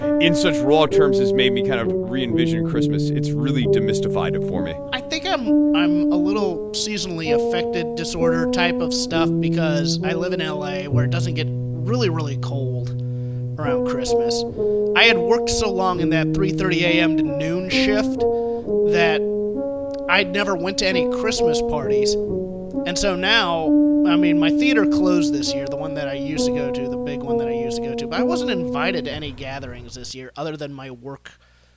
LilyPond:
\new Staff \with { instrumentName = "tuba" } { \time 4/4 \tempo 4 = 66 d'4 g4 fis8 e8 d4 | g4 cis'4 d'4 gis4 | ais4 b4 e4 fis4 | b,2. b8 ais8 |
gis8 ais4 dis4 dis'8 cis'8 c'8 | ais8 gis4 cis'4. b8 ais8 | gis8 fis8 cis'4 d'2 | cis'4 b4 ais4 b4 | }